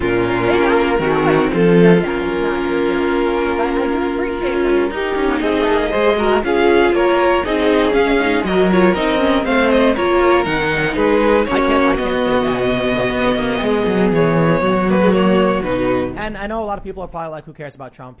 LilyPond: <<
  \new Staff \with { instrumentName = "violin" } { \time 4/4 \tempo 4 = 119 ais'2. a'4 | ais'1~ | ais'2~ ais'8. dis''4~ dis''16~ | dis''8. f''4 cis''4 dis''4 f''16~ |
f''8. dis''8 cis''8 dis''4 f''8 dis''8 cis''16~ | cis''8. fis''4 b'4 cis''4 dis''16~ | dis''1 | cis''4. b'8 cis''4 b'4 | }
  \new Staff \with { instrumentName = "violin" } { \time 4/4 f'2 fis'4 f'4~ | f'1~ | f'4.~ f'16 g'4 gis'4 c''16~ | c''16 ais'8 gis'4 ais'4 gis'4~ gis'16~ |
gis'8. ais'2 c''4 ais'16~ | ais'4.~ ais'16 gis'4 fis'4~ fis'16~ | fis'2. gis'4~ | gis'4 fis'2. | }
  \new Staff \with { instrumentName = "viola" } { \time 4/4 cis'2 c'2 | cis'1~ | cis'8. f'4 dis'2 gis'16~ | gis'16 fis'8 f'2 dis'4 cis'16~ |
cis'16 dis'8 fis'8 f'8 dis'8 cis'8 c'4 f'16~ | f'8. dis'2 cis'4 b16~ | b1~ | b4. ais16 gis16 ais4 dis'4 | }
  \new Staff \with { instrumentName = "cello" } { \time 4/4 ais,4 ais4 dis4 f4 | ais1~ | ais8. cis'4 dis'8 cis'8 c'8 ais8 gis16~ | gis8. cis'4 ais4 c'4 cis'16~ |
cis'8. fis4 c'4 a4 ais16~ | ais8. dis4 gis4 ais4 b16~ | b8. b,4~ b,16 b8 ais8 gis8 fis8 | e4 fis2 b,4 | }
>>